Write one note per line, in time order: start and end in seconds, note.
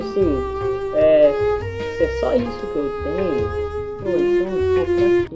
0.00 1.22 G4
1.22 1.61 G#4
1.61 2.42 A#4
2.44 4.05 G#4
4.05 4.46 F4
4.48 4.85 F#4
4.85 5.25 F4